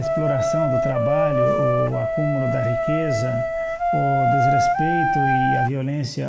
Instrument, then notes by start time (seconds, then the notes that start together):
flute
0.00 E5
0.93 D5
1.90 E5
3.78 F5
4.73 G5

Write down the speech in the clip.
exploração do trabalho, o acúmulo da riqueza, o desrespeito e a violência